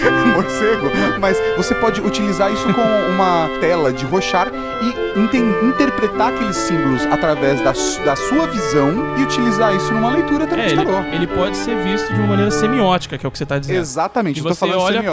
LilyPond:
<<
  \new Staff \with { instrumentName = "oboe" } { \time 4/4 \tempo 4 = 149 c''4 e''4 g''4 f''4~ | f''4 e''2.~ | e''4.~ e''16 f''8 g''4 e''8.~ | e''16 f''8 e''8 d''2 e''8.~ |
e''4~ e''16 fis''4 g''4 fis''8.~ | fis''16 e''2 d''4.~ d''16~ | d''2 e''4 fis''4 | e''8 fis''16 g''16 fis''4 e''4 d''4 | }
  \new Staff \with { instrumentName = "oboe" } { \time 4/4 g'4 c''4 d''4 c''4 | d''4 c''2.~ | c''2~ c''16 d''4 c''8.~ | c''2~ c''16 b'4 c''8.~ |
c''16 a'2 b'4 a'8 d''16~ | d''4~ d''16 cis''4 a'4.~ a'16~ | a'1 | b'4 a'4. g'8 fis'4 | }
  \new Staff \with { instrumentName = "viola" } { \time 4/4 e'4 g'2 a'4 | g'1~ | g'1~ | g'16 f'8 g'8 a'4 g'4.~ g'16~ |
g'16 e'4 d'4. e'8 fis'8 a'16~ | a'16 b'4 a'8 g'8 fis'4.~ fis'16~ | fis'2 e'4 d'8 cis'8 | d'2 cis'4 a4 | }
  \new Staff \with { instrumentName = "tuba" } { \time 4/4 c4 c'4 b4 a4 | b4 c'2.~ | c'2~ c'16 b4 c'8 b16~ | b16 a8 g8 f4 g4 c'8.~ |
c'16 cis'4 d'4 b8 cis'8 d'8 fis16~ | fis16 g8 e8 a4 d4.~ d16~ | d4 d'4 cis'4 d'4 | g4 a4 a,4 d4 | }
>>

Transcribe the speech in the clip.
morcego, mas você pode utilizar isso com uma tela de Rorschach e enten- interpretar aqueles símbolos através da, su- da sua visão e utilizar isso numa leitura também É, de ele, tarô. ele pode ser visto de uma maneira semiótica, que é o que você tá dizendo. Exatamente, Que eu tô você olha semiótica.